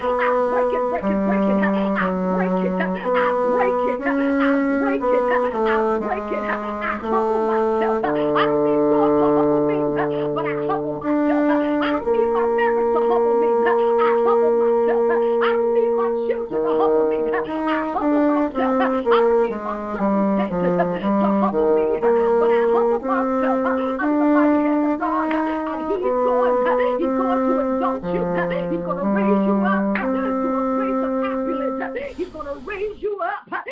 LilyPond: \new Staff \with { instrumentName = "bassoon" } { \time 4/4 \tempo 4 = 60 b4 g4 fis4 b4 | cis'4 b8 a8 gis4 a4 | d2. d'4 | ais1~ |
ais8 dis4 dis'8 d'8 c'8 ais8 gis8 | g8 f8 g8 dis8 ais4 c'4 | d'4 dis'4 b4 c'4 | f4 g4 c'2 | }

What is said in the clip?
I break break it, break it, break it. I break it. I break it. I break it. I break it. I humble myself. I don't need God to humble me, but I humble myself. I don't need my marriage to humble me. I humble myself. I don't need my children to humble me. I humble myself. I don't need my circumstances to humble me, but I humble myself under the mighty hand of God. And He is going, He's going to exalt you. He's going to raise you up to to a place of opulence. He's going to raise you up.